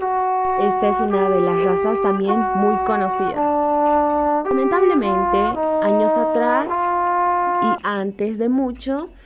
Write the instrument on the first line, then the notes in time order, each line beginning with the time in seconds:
trombone
0.00 F#4
1.10 G4
2.27 F#4
3.34 D4
4.44 G4
5.01 F4
5.54 D#4
6.69 F4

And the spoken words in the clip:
Esta es una de las razas también muy conocidas. Lamentablemente, años atrás y antes de mucho,